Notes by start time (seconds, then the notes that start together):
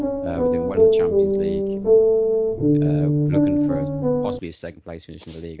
0.00 C#4
0.37 B3
0.75 A3
1.10 G3
1.84 A3
2.59 D3
3.32 D4
3.67 C#4
4.02 B3